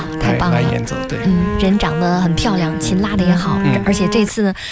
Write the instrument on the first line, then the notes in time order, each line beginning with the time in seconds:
cello
0.00 D#3
0.42 A#3
0.89 C4
1.11 A#3
1.29 G#3
1.72 A#3
2.12 D#3
3.18 F3
3.41 G3
3.85 G#3